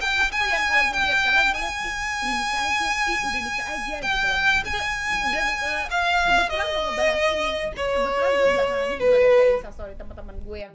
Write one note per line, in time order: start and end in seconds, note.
0.00 0.31 G5
0.31 0.93 G#5
0.93 1.54 G5
1.54 4.01 G#5
4.01 4.63 G5
4.65 5.88 G#5
5.90 6.49 F5
6.49 7.73 D#5
7.76 8.99 C#5
8.99 9.61 B4